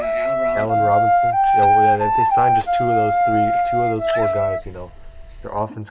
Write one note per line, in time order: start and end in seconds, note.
0.00 0.66 E5
0.67 1.31 F5
1.31 1.97 G5
1.98 2.30 A5
2.30 2.63 G5
2.65 3.97 F5
3.97 4.62 E5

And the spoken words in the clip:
Allen Robinson. Allen Robinson. Yeah, well, yeah. If they sign just two of those three, two of those four guys, you know, their offense